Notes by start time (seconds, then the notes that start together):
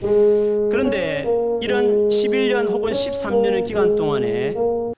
0.02 G#3
0.83 C#4
1.24 A#3
1.65 G#3
2.89 C#4
3.30 A#3
3.73 G#3
4.55 A#3